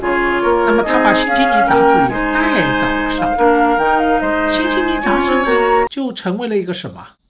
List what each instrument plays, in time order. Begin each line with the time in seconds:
0.00 bassoon C#3, clarinet F4, oboe G#4, flute C#5
0.42 bassoon A#3, oboe A#4
0.81 bassoon C4, clarinet D#4, oboe G#4, flute D#5
1.26 bassoon C#4, clarinet C#4, flute F5
1.66 bassoon A#3, oboe A#4, flute G5
2.08 bassoon G#3, clarinet D#4, oboe C5, flute G#5
3.17 flute F5
3.36 bassoon A#3, clarinet D4, oboe A#4
3.77 bassoon D#3, clarinet D#4, flute G5
3.98 flute F5
4.19 bassoon G#3, oboe C5, flute D#5
4.63 flute G#5
5.01 bassoon C#4, clarinet F4, oboe C#5
5.26 bassoon C4
5.44 bassoon A#3, clarinet F#4, flute A#5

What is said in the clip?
那么他把《新青年》杂志也带到了上海，《新青年》杂志呢就成为了一个什么？